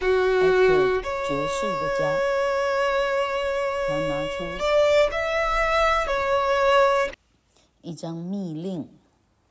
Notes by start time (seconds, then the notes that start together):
0.00 F#4
1.03 C#5
4.59 D5
5.11 E5
6.07 C#5